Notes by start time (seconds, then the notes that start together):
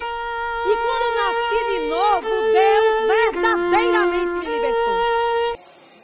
0.00 A#4
2.22 A4
3.34 F4
4.44 A#4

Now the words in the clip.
E quando eu nasci de novo, Deus verdadeiramente me libertou.